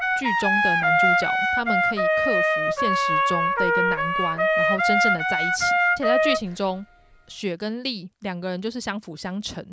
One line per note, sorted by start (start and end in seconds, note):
0.00 0.20 F#5
0.23 0.43 A#5
0.43 0.82 G#5
0.82 1.21 F5
1.21 1.62 F#5
1.65 1.95 F5
1.96 2.76 D#5
2.76 3.56 C#5
3.56 3.96 A#4
3.96 4.36 C#5
4.37 4.77 D#5
4.77 5.18 F5
5.18 5.59 F#5
5.59 6.00 F5
6.02 6.42 D#5